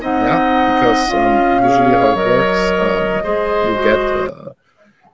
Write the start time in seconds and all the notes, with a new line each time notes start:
0.00 C4 D#4 D#5 F#5
1.07 C#4 F4 F5
1.62 G#4 C#5
2.15 F#3 A#4 D#5
3.23 G#3 G#4 C5
3.74 F#4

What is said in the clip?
yeah because um, usually how it works um, you get uh,